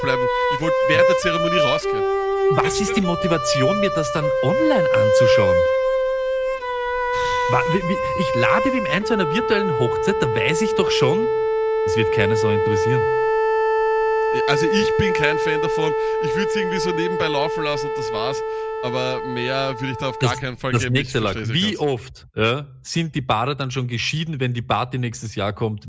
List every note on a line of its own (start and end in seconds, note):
0.00 0.60 B4
0.61 1.21 C5
1.21 1.81 D5
1.82 3.02 G4
3.03 4.21 D5
4.21 6.61 C5
6.61 7.80 B4
7.80 9.00 C5
9.01 20.41 A4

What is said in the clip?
bleiben. Ich wollte während der Zeremonie rausgehen. Was ist die Motivation, mir das dann online anzuschauen? Ich lade wem ein zu einer virtuellen Hochzeit, da weiß ich doch schon, es wird keiner so interessieren. Also ich bin kein Fan davon. Ich würde es irgendwie so nebenbei laufen lassen und das war's. Aber mehr würde ich da auf gar keinen Fall das geben. nächste Lag. Wie oft ja, sind die Paare dann schon geschieden, wenn die Party nächstes Jahr kommt,